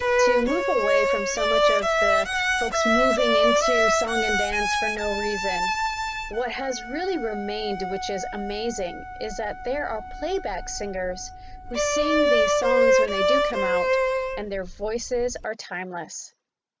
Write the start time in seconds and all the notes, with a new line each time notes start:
0.00 B4
0.46 C#5
1.36 D5
1.81 E5
2.25 F#5
2.71 E5
3.17 D5
3.61 E5
4.07 F#5
4.52 G#5
4.98 A5
6.32 F#5
11.74 D5
12.62 C5
13.07 D5
13.53 C5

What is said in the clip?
to move away from so much of the folks moving into song and dance for no reason. What has really remained, which is amazing, is that there are playback singers who sing these songs when they do come out, and their voices are timeless.